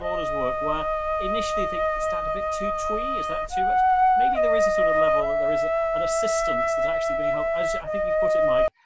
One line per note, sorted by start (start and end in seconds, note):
0.00 3.48 D#5
3.49 4.35 F#5
4.35 5.21 D#5
5.21 7.82 E5
7.83 8.68 D#5